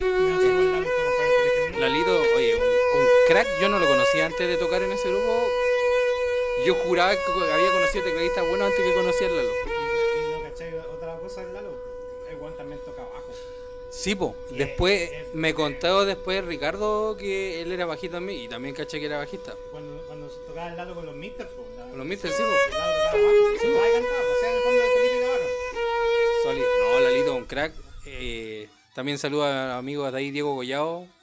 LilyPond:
\new Staff \with { instrumentName = "violin" } { \time 4/4 \tempo 4 = 70 fis'4 b'4 ais'4 b'4 | cis''4 b'2.~ | b'16 cis''4 b'2 ais'8.~ | ais'16 b'2.~ b'8.~ |
b'1~ | b'1~ | b'2 cis''8 dis''8 gis'8 ais'8 | b'2 ais'4 b'4 | }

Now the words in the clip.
Un gran saludo al Lalo que fue a comprar el colegio mío. Lalito, oye, un, un crack, yo no lo conocía antes de tocar en ese grupo. Yo juraba que había conocido tecladistas buenos antes que conocía al Lalo. Y, no- y no cachai otra cosa del Lalo. El Juan también toca bajo. Sí, po. Y Después es- es- me contó después Ricardo que él era bajista también y también caché que era bajista. Cuando, cuando tocaba el Lalo con los Misters, po, la- Con los Misters, sí, po. Y el Lalo tocaba bajo, po. Sí, tocaba po. y cantaba, hacían en el fondo de Felipe y la vaca. Sólido. No, Lalito, un crack. Eh, también saludo a amigos de ahí, Diego Goyao,